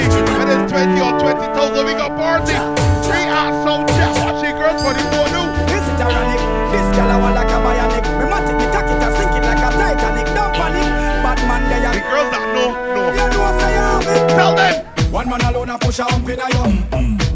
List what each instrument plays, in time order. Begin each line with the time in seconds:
0.00 cello A3, trombone C#4, flute E4, clarinet A4
0.35 cello G3
0.68 cello F#3, trombone D4, flute F#4, clarinet D5
1.02 cello D3
1.36 cello A3, flute A4, clarinet E5
1.69 trombone C#4
2.03 cello D3, trombone D4, clarinet F#5
4.68 cello D4
5.69 cello C#4
6.02 cello B3, flute B4
6.36 cello A3
6.68 cello G3, clarinet E5
7.35 cello A3, trombone C#4, flute A4
8.01 cello D3, trombone D4, clarinet F#5
10.70 cello D4
11.03 clarinet G5
11.33 cello C#4, trombone E4, clarinet A5
12.02 cello B3, flute C#5
12.33 cello A3
12.68 cello B3, flute B4, clarinet F#5
13.35 cello B2, trombone D#4
13.70 flute A4
14.02 cello E3, trombone B3, flute G#4, clarinet E5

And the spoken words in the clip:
Whether it's 20 or 20,000, we got party. We are so chat. Watch it, girls, for the boy new. This is tyrannic. This gal I want like a bionic. Me mat it, me cock it, I sink it like a Titanic. Don't panic. Batman they are. The girls that know, know. You know say you have it. Tell them. One man alone a push a hump in a you.